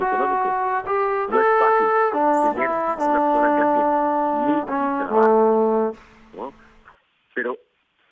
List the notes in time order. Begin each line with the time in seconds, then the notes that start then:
0.00 F#4
0.86 G4
1.31 A4
2.13 D4
2.57 E4
2.98 D4
4.68 C#4
5.09 A3